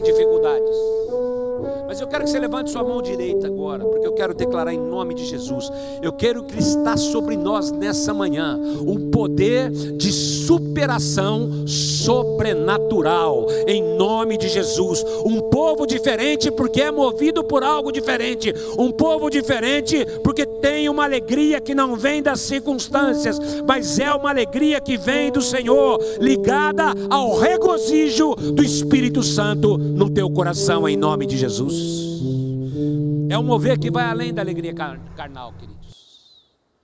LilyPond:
\new Staff \with { instrumentName = "tuba" } { \time 4/4 \tempo 4 = 55 a4 b8 cis'8 d'8 b8 g8 a8 | b4 cis'4 d'2 | d2. a4~ | a1~ |
a1~ | a4 d'4 cis'4 b8 a8 | g4 a4 d2 | g4 e8 c8 d4 e4 | }